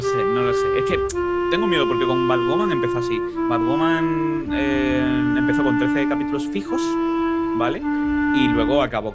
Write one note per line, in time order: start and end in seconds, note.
0.00 1.11 G4
1.11 3.32 F4
3.32 4.43 E4
4.44 6.65 D4
6.65 7.76 E4
7.79 8.88 D4